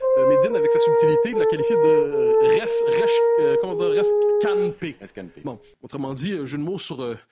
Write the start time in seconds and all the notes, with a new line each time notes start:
0.00 C5
0.49 A#4
1.32 A4
1.56 A#4
2.10 A4
2.62 A#4
3.68 G#4